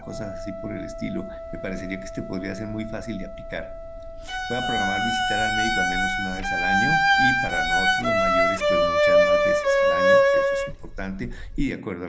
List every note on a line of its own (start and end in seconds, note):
0.00 4.27 E5
4.27 6.41 F#5
6.42 7.49 G5
7.49 8.03 F#5
8.03 8.57 E5
8.60 9.63 D5
9.63 10.70 C#5